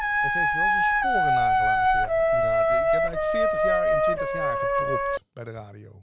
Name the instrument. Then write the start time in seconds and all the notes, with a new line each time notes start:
flute
0.00 G#5
1.02 F#5
2.06 E5
3.12 D#5
4.16 C#5